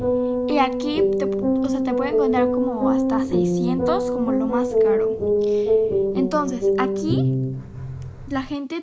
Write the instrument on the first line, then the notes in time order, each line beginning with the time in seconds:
tuba
0.00 B3
0.95 G3
1.42 C4
1.88 B3
2.10 A3
2.34 B3
2.79 C4
3.31 F3
3.79 B3
4.26 C4
4.49 B3
4.71 A3
5.20 G#3
5.65 A3
5.91 G3
6.14 F#3
6.60 G3
7.09 C3